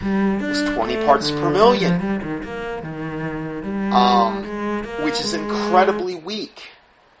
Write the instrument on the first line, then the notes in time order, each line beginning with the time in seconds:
cello
0.02 G3
0.40 D4
0.82 A3
1.20 D3
1.62 G3
1.80 F3
2.00 G3
2.22 D#3
2.43 A#3
2.82 D#3
3.62 G3
4.43 G#3
4.84 A#3
5.23 G#3